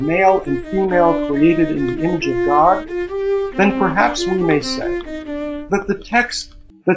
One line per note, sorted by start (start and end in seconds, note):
0.00 0.44 G4
0.44 0.63 F4
0.63 0.85 D#4
0.90 1.32 D4
1.32 1.76 D#4
1.77 1.97 F4
1.97 2.19 D#4
2.22 2.63 F4
2.63 2.85 D#4
2.88 3.08 F4
3.08 3.52 G4
3.52 3.96 C4
3.97 4.17 D4
4.17 4.39 F4
4.39 4.61 G4
4.61 4.82 C4
4.82 5.03 F4
5.04 5.25 D#4
5.25 5.69 D4